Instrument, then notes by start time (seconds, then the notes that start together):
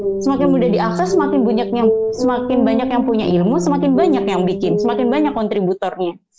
tuba
0.00 G3
0.38 F3
1.07 G3
1.79 A3
2.18 B3
2.49 C4
3.24 F3
3.94 G3
4.62 G#3